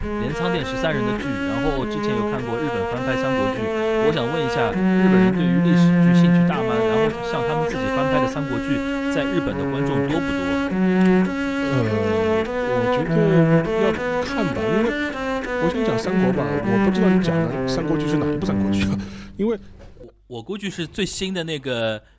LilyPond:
\new Staff \with { instrumentName = "cello" } { \time 4/4 \tempo 4 = 101 gis8 ais8 c'8 gis8 cis'4 gis4 | ais4 c'4 a4 ais4 | fis4 f2 a4 | ais4 c'4 cis'2 |
cis4 cis'4 fis4 cis'4 | a4 b4 e4 a8 b8 | cis'8 a8 d'8 c'8 b8 a8 fis8 d8 | g8 fis8 e8 c8 d4 g,4 | }